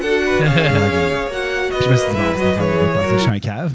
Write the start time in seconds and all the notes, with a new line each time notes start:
0.00 D4 A4 F#5
0.06 F#4
0.26 B4
0.44 C#4 G#4 C#5 F5
1.26 A#3 F#4 F#5
1.70 B3 B4 D#5
1.94 A#3
2.13 G#3 E4 E5
2.35 F#3 F#4 D#5
2.55 E3 G#4 C#5
3.00 F#3 F#4 A#4
3.20 E4